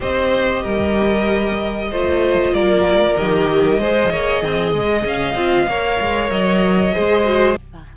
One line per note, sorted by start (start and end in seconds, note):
0.00 0.64 C4
0.00 1.89 G4
0.00 0.62 C5
0.00 2.54 D#5
0.62 1.91 G3
0.62 1.89 A#4
1.90 2.52 A3
1.90 3.17 F4
1.90 2.53 C5
2.52 3.15 A#3
2.52 3.79 A#4
2.52 3.17 D5
3.16 3.78 D#3
3.16 3.81 G4
3.16 5.06 D#5
3.78 4.10 G#3
3.78 5.36 G#4
3.78 4.11 C5
4.10 4.41 A#3
4.10 4.42 C#5
4.43 4.72 C4
4.43 5.69 D#5
4.72 5.04 G#3
5.04 5.34 C#4
5.04 6.31 F5
5.34 5.66 C4
5.34 5.67 F4
5.66 5.97 A#3
5.66 6.92 A#4
5.66 6.94 C#5
6.00 6.30 G#3
6.30 6.93 F#3
6.30 7.57 D#5
6.92 7.57 G#3
6.92 7.23 G#4
6.92 7.57 C5
7.24 7.55 F#4